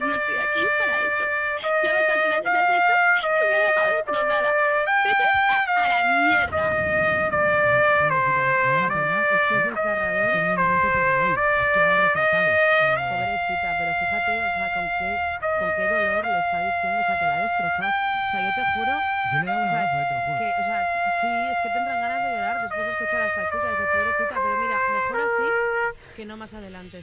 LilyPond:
\new Staff \with { instrumentName = "trumpet" } { \time 4/4 \tempo 4 = 74 d''2 dis''4 f''4 | dis''4 d''4 g''4 f''4 | dis''4 d''4 c''4 d''4 | dis''4 c''4 d''4 dis''4 |
f''2. dis''4 | f''2 g''2 | f''1 | dis''4 d''4 c''4 ais'4 | }